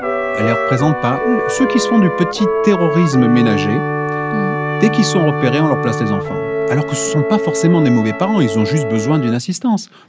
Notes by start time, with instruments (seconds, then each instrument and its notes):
0.00 tuba B3, trombone G4, horn C#5, trumpet E5
0.40 tuba A#3
0.77 tuba B3, trombone F#4, horn B4, trumpet D5
1.19 tuba A3
1.57 tuba G#3, trombone F4
2.36 tuba A3, trombone E4, horn A4, trumpet C#5
3.11 tuba D3, trombone F#4, trumpet D5
6.24 tuba A3, trombone C#4, trumpet E5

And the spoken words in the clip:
Elle les représente pas. Ceux qui se font du petit terrorisme ménager, Mm. dès qu'ils sont repérés, on leur place les enfants. Alors que ce ne sont pas forcément des mauvais parents, ils ont juste besoin d'une assistance,